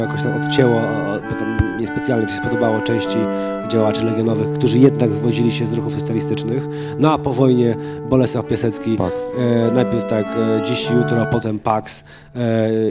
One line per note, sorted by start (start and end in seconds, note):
0.00 1.20 D3
0.00 1.21 D4
0.00 2.43 A4
0.00 1.20 F#5
1.20 1.80 C#4
1.20 1.81 E4
1.20 1.80 G5
1.82 2.42 D4
1.82 3.62 D4
1.82 3.04 F#5
2.43 3.03 B3
2.43 3.63 B4
3.04 3.62 G3
3.04 4.24 E5
3.62 4.22 A3
3.62 4.21 C#4
3.62 9.02 A4
4.21 8.44 D3
4.21 10.21 D4
4.21 9.61 F#5
8.44 8.70 D4
8.70 9.00 C#4
9.01 9.31 B3
9.01 10.22 B4
9.32 9.62 A3
9.61 10.22 G3
9.61 10.81 E5
10.22 10.82 A3
10.22 10.82 C#4
10.22 11.43 A4
10.82 11.43 D3
10.82 11.42 A3
10.82 11.44 F#5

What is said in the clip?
jakoś tam odcięło, o, o, bo tam niespecjalnie to się spodobało części działaczy legionowych, którzy jednak wywodzili się z ruchów socjalistycznych. No a po wojnie Bolesław Piasecki. E, najpierw tak, e, dziś, jutro, potem Pax, e,